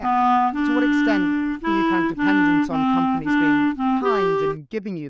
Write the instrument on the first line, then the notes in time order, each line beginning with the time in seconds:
clarinet
0.02 B3
0.53 D4
1.61 E4
2.15 D4
2.68 C4
3.22 D4
3.75 C4
4.02 G4